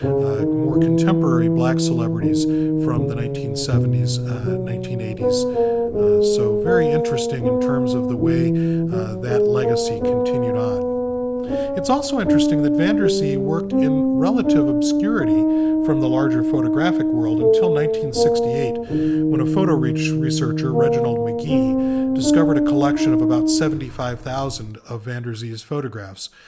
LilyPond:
\new Staff \with { instrumentName = "tuba" } { \time 4/4 \tempo 4 = 81 cis8 dis8 e2 dis4 | cis4 b,4 fis4 b8 ais8 | gis4 ais4 b4 e4 | fis8 gis8 ais8 b2 cis'8~ |
cis'8 d'4 g4 c'4 d'8~ | d'8 dis'2. a8~ | a8 ais4 dis2~ dis8 | ais4 c'4 d'4 dis'4 | }